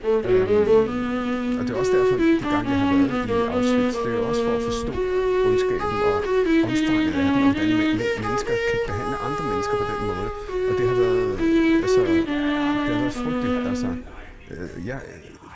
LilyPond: \new Staff \with { instrumentName = "viola" } { \time 4/4 \tempo 4 = 137 a8 fis8 gis8 a8 b2 | fis'4 e'8 d'8 cis'4 b8 ais8 | b4 ais2~ ais16 fis'8.~ | fis'4~ fis'16 gis'4 fis'8 e'8 dis'8.~ |
dis'16 cis'4 dis'4 ais'8 gis'8 ais'8.~ | ais'16 gis'2.~ gis'8. | fis'2 e'4 fis'8 e'8 | d'2 b2 | }